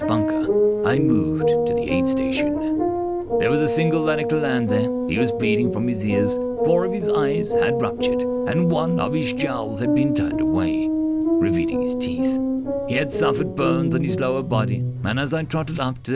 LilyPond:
\new Staff \with { instrumentName = "tuba" } { \time 4/4 \tempo 4 = 128 dis'4 gis4 dis4 ais4 | c'4 d'8 dis'8 f'4 ais4~ | ais2 b4 ais8 gis8 | fis4 b4 ais4 gis4 |
ais4 b2. | cis'4 d'4 dis'2 | e'4 b4 c'4 cis'4 | gis8 fis8 e4 fis4 b,4 | }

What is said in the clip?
bunker, I moved to the aid station. There was a single Lanaktallan there. He was bleeding from his ears, four of his eyes had ruptured, and one of his jowls had been turned away, revealing his teeth. He had suffered burns on his lower body, and as I trotted up to